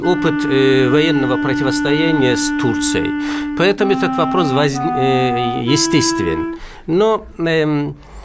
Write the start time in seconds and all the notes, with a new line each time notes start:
0.00 D4
3.77 C4
4.70 B3
5.63 E4